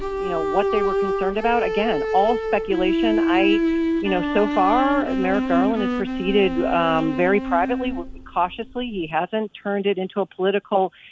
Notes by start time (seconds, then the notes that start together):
0.00 G4
1.38 A4
2.70 E4
4.04 D4
5.05 C4
5.75 B3
6.04 C4